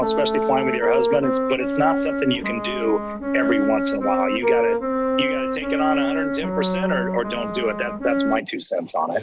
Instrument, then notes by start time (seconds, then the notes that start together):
bassoon
0.00 A3
0.79 A#3
1.20 C4
1.57 C#4
2.43 G#3
3.19 C#4
3.99 C4
4.42 A#3
4.79 C4
5.60 C#4
6.41 F#3
7.21 G#3
7.99 C#4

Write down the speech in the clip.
especially flying with your husband. It's but it's not something you can do every once in a while. You got to you got to take it on 110% or, or don't do it. That that's my two cents on it.